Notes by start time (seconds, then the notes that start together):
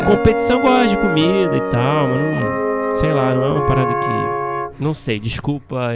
0.00 A#3 C#4 A#4 F5
0.61 G#3
1.20 F#3 D#5
2.37 G#3 C4 G#4
3.53 C#3 F4 C#5